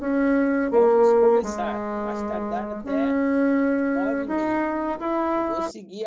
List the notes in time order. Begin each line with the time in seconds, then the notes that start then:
0.00 C#4
0.71 A#3
1.42 G#3
2.83 C#4
4.27 D#4
4.99 E4